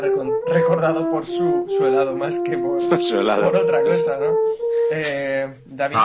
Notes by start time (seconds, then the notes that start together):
0.00 G4
0.23 A4
0.41 B4
0.82 E4
1.27 F4
1.66 G4
2.08 F4
3.35 A#4
4.16 A4
4.59 A#4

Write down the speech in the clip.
recordado por su, su helado más que por, Su helado. por otra cosa, ¿no? Eh, David.